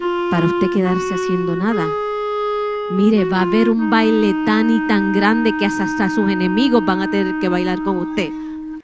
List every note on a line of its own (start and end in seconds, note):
0.00 0.81 F4
0.81 1.65 F#4
1.68 3.14 G#4
3.14 3.34 F#4
3.34 3.75 F4
3.75 8.78 D#4